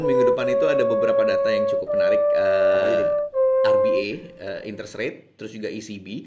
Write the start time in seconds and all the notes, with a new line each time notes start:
0.00 B4
0.37 C#5
1.86 D5
3.33 C5